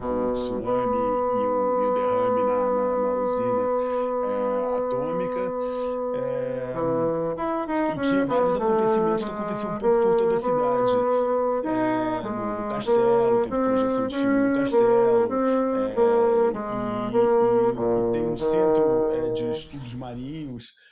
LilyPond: \new Staff \with { instrumentName = "bassoon" } { \time 4/4 \tempo 4 = 98 b,4 b2.~ | b1~ | b2. e4 | e'8 dis'8 cis'8 b8 a4 gis4 |
ais4 b2 dis'4 | gis4 ais4 c'4 cis'4 | ais4 c'4 ais4 gis4 | ais4 ais,4 dis2 | }